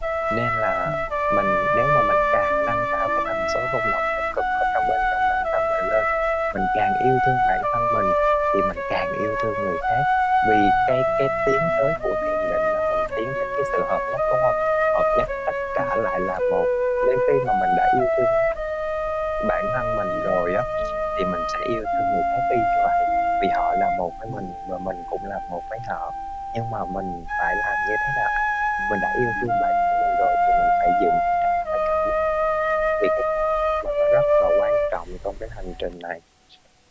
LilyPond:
\new Staff \with { instrumentName = "flute" } { \time 4/4 \tempo 4 = 55 e''4 d''2 e''4 | fis''4 e''4 fis''4 d''4 | cis''4 fis''4 e''4 dis''4 | cis''4 dis''4 cis''4 b'4 |
fis''8 e''8 dis''2. | f''2 g''2~ | g''4 gis''2 f''4~ | f''4 dis''2 d''4 | }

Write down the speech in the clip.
nên là ừ. mình nếu mà mình càng nâng cao cái tần số rung động tích cực ở trong bên trong bản thân mình lên mình càng yêu thương bản thân mình thì mình càng yêu thương người khác vì cái cái tiến tới của thiền định là mình tiến đến cái sự hợp nhất đúng không? Hợp nhất tất cả lại là một. Đến khi mà mình đã yêu thương bản thân mình rồi á thì mình sẽ yêu thương người khác y như vậy. Vì họ là một với mình và mình cũng là một với họ. Nhưng mà mình phải làm như thế nào? Mình đã yêu thương bản thân mình rồi thì mình phải giữ cái trạng thái cân bằng. Vì cái mà nó rất là quan trọng trong cái hành trình này.